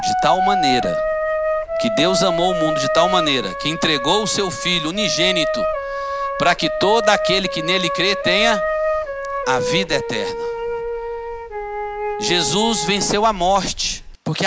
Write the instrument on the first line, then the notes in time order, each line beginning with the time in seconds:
flute
0.00 F#5
0.81 D#5
1.66 E5
2.48 D#5
3.26 C#5
4.94 D#5
5.73 C#5
6.59 D#5
7.42 C#5
8.22 D#5
9.05 C#5
9.43 B4
9.88 A#4
11.50 G#4